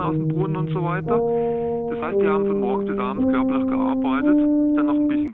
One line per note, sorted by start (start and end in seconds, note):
0.00 1.05 D#3
1.06 2.10 A#3
2.10 3.15 G3
3.17 4.20 C4
4.20 5.25 D4